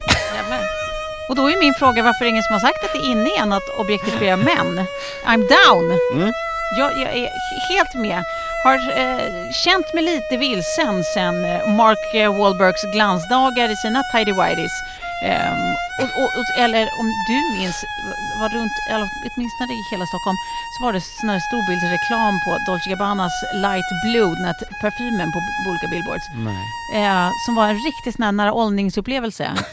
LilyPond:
\new Staff \with { instrumentName = "violin" } { \time 4/4 \tempo 4 = 68 dis''4. e''8 fis''8 e''8 dis''4 | cis''2 b'4 e''4 | fis''4 e''2 dis''4~ | dis''2. fis''4~ |
fis''4 f''4 fis''4 a''4 | gis''2 ais''2 | gis''2 fis''2 | gis''2 ais''2 | }